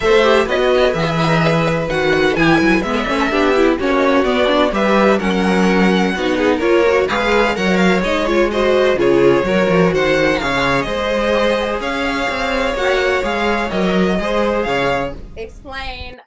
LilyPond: <<
  \new Staff \with { instrumentName = "violin" } { \time 4/4 \tempo 4 = 127 e''4 dis''4 e''2 | fis''4 gis''4 e''2 | cis''4 d''4 e''4 fis''4~ | fis''2 cis''4 f''4 |
fis''8 f''8 dis''8 cis''8 dis''4 cis''4~ | cis''4 fis''4 f''4 dis''4~ | dis''4 f''2 fis''4 | f''4 dis''2 f''4 | }
  \new Staff \with { instrumentName = "violin" } { \time 4/4 c''4 b'2.~ | b'2. g'4 | fis'2 b'4 ais'4~ | ais'4 fis'8 gis'8 ais'4 b'4 |
cis''2 c''4 gis'4 | ais'4 c''4 cis''4 c''4~ | c''4 cis''2.~ | cis''2 c''4 cis''4 | }
  \new Staff \with { instrumentName = "viola" } { \time 4/4 a'8 g'8 fis'4 gis'2 | fis'4 e'4 b8 cis'8 d'8 e'8 | cis'4 b8 d'8 g'4 cis'4~ | cis'4 dis'4 f'8 fis'8 gis'4 |
ais'4 dis'8 f'8 fis'4 f'4 | fis'2 gis'2~ | gis'2. fis'4 | gis'4 ais'4 gis'2 | }
  \new Staff \with { instrumentName = "cello" } { \time 4/4 a4 b4 e2 | dis4 e8 fis8 gis8 a8 b4 | ais4 b4 g4 fis4~ | fis4 b4 ais4 gis4 |
fis4 gis2 cis4 | fis8 f8 dis4 cis4 gis4~ | gis4 cis'4 c'4 ais4 | gis4 fis4 gis4 cis4 | }
>>